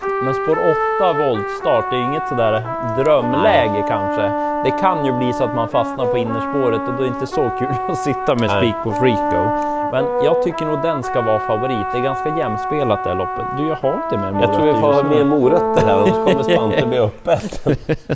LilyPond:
\new Staff \with { instrumentName = "trombone" } { \time 4/4 \tempo 4 = 113 g'4 a'4. g'8 fis'4~ | fis'4 e'4 d'2~ | d'2~ d'8. cis'8 b8 cis'16~ | cis'4.~ cis'16 fis'2 e'16~ |
e'8. d'2 b4 e'16~ | e'8. fis'2.~ fis'16~ | fis'2 e'4 d'4 | cis'4 a2. | }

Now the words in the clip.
Men spår 8 voltstart, det är inget sådär drömläge kanske. Det kan ju bli så att man fastnar på innerspåret och då är det inte så kul att sitta med Nej. spik på Freako. Men jag tycker nog den ska vara favorit. Det är ganska jämspelat det här loppet. Du, jag har inte mer Jag morötter tror vi får ha mer morötter här, annars kommer Spante bli öppet.